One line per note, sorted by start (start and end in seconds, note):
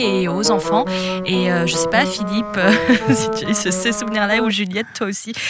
0.01 0.22 B2
0.24 0.43 C#3
0.43 0.62 D#3
0.62 0.83 E3
0.84 1.27 F#3
1.31 1.71 B2
1.71 1.93 E3
1.93 2.14 F#3
2.16 2.59 G#3
2.59 2.98 E3
2.98 3.41 A3
3.42 3.64 G#3
3.65 3.85 F#3
3.85 4.28 G#3
4.29 4.51 A3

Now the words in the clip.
et aux enfants. Et je sais pas, Philippe, si tu as ce- ces souvenirs-là, ou Juliette, toi aussi,